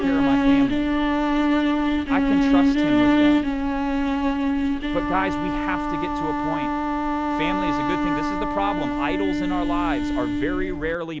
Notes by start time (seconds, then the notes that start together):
0.00 C#4
0.69 D4
2.06 C#4
2.75 D4
3.43 C#4
4.82 D4